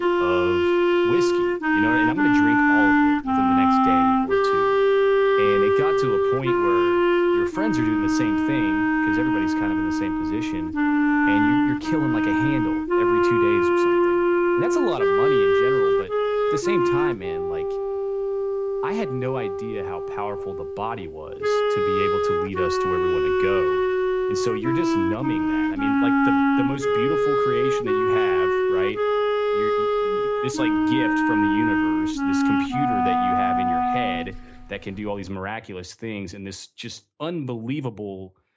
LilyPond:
\new Staff \with { instrumentName = "clarinet" } { \time 4/4 \tempo 4 = 56 f'4. dis'8 d'4 c'4 | g'2 f'4 dis'4~ | dis'2 d'4 dis'4 | f'2 g'4 gis'8 f'8 |
g'1 | gis'4 fis'2 e'8 dis'8 | cis'4 gis'4 fis'4 gis'4~ | gis'8 dis'4. cis'8 b4. | }